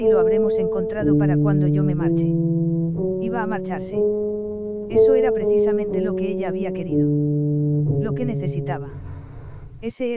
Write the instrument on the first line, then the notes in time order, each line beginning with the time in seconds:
tuba
0.00 A3
1.01 D3
1.97 E3
2.96 F#3
3.91 G#3
4.92 A3
5.40 G#3
5.90 F#3
6.88 D3
7.88 C#3